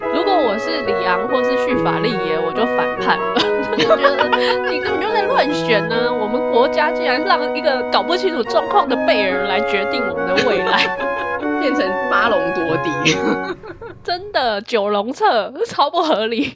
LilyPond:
<<
  \new Staff \with { instrumentName = "trumpet" } { \time 4/4 \tempo 4 = 142 e''2. dis''4 | cis''2 dis''4 cis''4 | b'4 cis''8 dis''16 e''16 dis''8 b'8 fis''4 | gis''2 fis''2~ |
fis''1 | ais''4 gis''4 f''2 | fis''4 a''4 gis''4 fis''4 | a''4 gis''2 fis''4 | }
  \new Staff \with { instrumentName = "horn" } { \time 4/4 b'4 cis''2 b'4~ | b'4 ais'4 b'4 ais'4 | gis'4 fis'2. | b'1~ |
b'1 | cis''4 dis''4 cis''2~ | cis''2~ cis''8 b'8 a'8 b'8 | cis''2~ cis''8 b'8 ais'4 | }
  \new Staff \with { instrumentName = "trombone" } { \time 4/4 gis'2 fis'2 | gis'4 fis'2~ fis'8 e'8 | dis'4 cis'4 b4. cis'8 | dis'4 e'4 dis'2~ |
dis'1 | fis'8 f'8 dis'4 gis'2 | cis'4 fis'4 f'4 fis'4~ | fis'2 f'4 cis'4 | }
  \new Staff \with { instrumentName = "tuba" } { \time 4/4 e'8 dis'8 cis'8 b8 ais4 b4 | e4 fis4 b4 fis4 | gis4 ais4 b4. ais8 | gis8 fis8 e4 b2~ |
b1 | ais4 c'4 cis'4. b8 | ais8 gis8 fis4 cis'4 d'4 | cis'8 b8 cis'4 cis4 fis4 | }
>>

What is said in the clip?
如果我是李昂或是叙法利耶，我就反叛了， 就觉得你根本就在乱选呢、啊。我们国家竟然让一个搞不清楚状况的贝尔来决定我们的未来，变成巴龙多迪，真的九龙策超不合理。